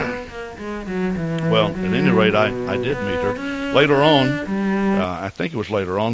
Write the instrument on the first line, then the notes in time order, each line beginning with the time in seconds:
cello
0.00 B3
0.28 A#3
0.58 G#3
0.86 F#3
1.16 E3
1.74 F#3
2.30 B2
2.93 B3
3.36 C#4
3.88 D4
4.46 G3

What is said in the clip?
well, at any rate, I I did meet her later on. Uh, I think it was later on.